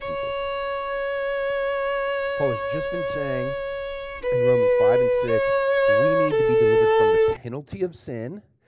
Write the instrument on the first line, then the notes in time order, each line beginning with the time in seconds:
violin
0.00 C#5
4.22 B4
5.27 C#5
6.30 A4